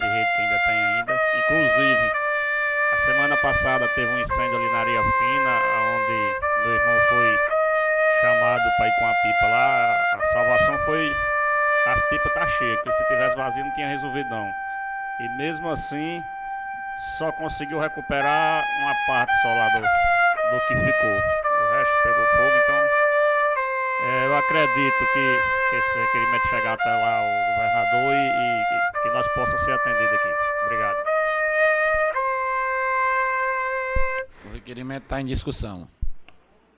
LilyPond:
\new Staff \with { instrumentName = "trumpet" } { \time 4/4 \tempo 4 = 56 f''4 dis''4 d''2 | c''2 d''4 dis''4 | f''4. dis''8 d''2 | dis''8 g''2.~ g''8~ |
g''4 gis''4 g''8 f''8 dis''4 | d''2 c''2~ | c''4 f''2 d''4~ | d''4 dis''4 c''2 | }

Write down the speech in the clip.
de rede que ainda tem ainda. Inclusive, a semana passada teve um incêndio ali na Areia Fina, onde meu irmão foi chamado para ir com a pipa lá. A salvação foi. As pipas tá cheias, porque se tivesse vazio não tinha resolvido não. E mesmo assim, só conseguiu recuperar uma parte só lá do, do que ficou. O resto pegou fogo, então é, eu acredito que, que esse requerimento chegar até lá o governador e, e que nós possa ser atendido aqui. Obrigado. O requerimento está em discussão.